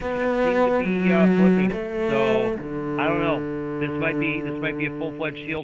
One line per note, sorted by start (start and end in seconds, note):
0.00 0.84 B3
0.84 1.69 F#3
1.72 2.58 A3
2.58 5.58 D3